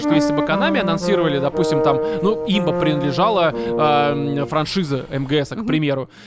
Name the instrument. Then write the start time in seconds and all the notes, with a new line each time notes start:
bassoon
0.00 D4
0.50 G3
0.99 F3
1.52 D#3
2.50 F3
3.50 A#2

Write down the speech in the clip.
что А. если бы Konami анонсировали, допустим, там, ну, им бы принадлежала э, франшиза МГС, к примеру,